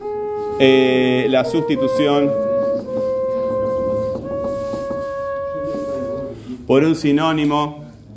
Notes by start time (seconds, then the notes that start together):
0.00 G#4
1.43 A#4
1.74 C5
2.11 C#5
2.84 C5
4.22 C#5